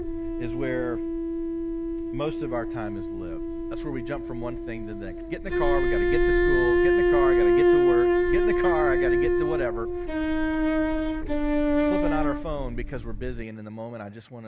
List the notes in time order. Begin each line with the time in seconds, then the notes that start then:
0.00 E4
5.50 F4
10.06 D#4
11.28 D4